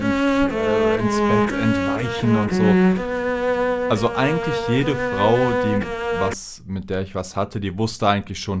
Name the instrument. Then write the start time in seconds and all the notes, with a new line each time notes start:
cello
0.00 C#4
0.50 A3
0.99 G#3
1.49 C#4
1.99 A#3
2.23 G#3
2.50 F#3
2.96 B3
3.95 A#3
4.82 B3
5.82 A#3